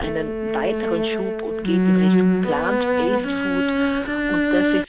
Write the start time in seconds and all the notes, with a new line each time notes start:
0.02 A3
1.64 F#3
2.44 B3
3.24 C#4
4.05 D4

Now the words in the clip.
einen weiteren Schub und geht in Richtung Plant-Based Food und das ist